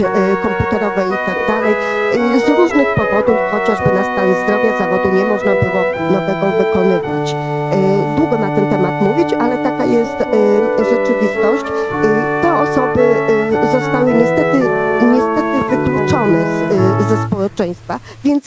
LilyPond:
<<
  \new Staff \with { instrumentName = "trumpet" } { \time 4/4 \tempo 4 = 111 cis''2 dis''4 e''4 | fis''4 e''8 dis''8 e''4 dis''4~ | dis''2 e''4 g''4~ | g''4 fis''2.~ |
fis''1 | e''4. d''2~ d''8 | e''4 fis''4 e''4 d''4 | cis''4 b'2 a'4 | }
  \new Staff \with { instrumentName = "horn" } { \time 4/4 ais'2 b'2 | ais'4 gis'8 b'4 ais'8 b'4~ | b'1 | a'1~ |
a'2. b'4~ | b'4 a'2.~ | a'2~ a'8 gis'8 fis'4 | e'4 fis'4 e'2 | }
  \new Staff \with { instrumentName = "trombone" } { \time 4/4 fis'2. gis'4 | cis'8 dis'8 e'8 gis'8 fis'2~ | fis'2 b4 e'4~ | e'4 d'2.~ |
d'1~ | d'4 cis'4 fis'2 | cis'4 d'8 cis'8 b4 a4~ | a4. gis16 fis16 gis4 cis'4 | }
  \new Staff \with { instrumentName = "tuba" } { \time 4/4 fis2 b8 ais8 gis4 | ais8 b8 cis'4 fis4 b4~ | b2 g8 fis8 e4 | a4 d2.~ |
d4 d'4. cis'8 b8 a8 | g4 a4 d2 | a4 d4 e4 fis8 gis8 | a4 d4 e4 a,4 | }
>>